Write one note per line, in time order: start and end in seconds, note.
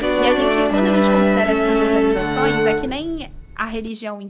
0.00 0.37 B3
0.00 1.43 D4
0.00 0.73 F#4
0.00 0.72 D5
0.37 0.70 A3
0.70 1.42 G3
0.70 1.43 B4
0.70 2.16 E5
1.43 2.15 A3
1.43 2.16 C#4
1.43 2.86 A4
2.15 2.86 D3
2.15 2.88 A3
2.15 2.87 F#5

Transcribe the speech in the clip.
E a gente, quando a gente considera essas organizações, é que nem a religião em